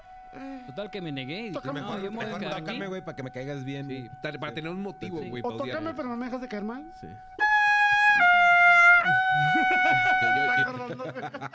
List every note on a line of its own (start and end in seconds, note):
0.00 7.39 F#5
7.39 8.20 G#5
8.20 9.02 F5
9.04 10.68 F#5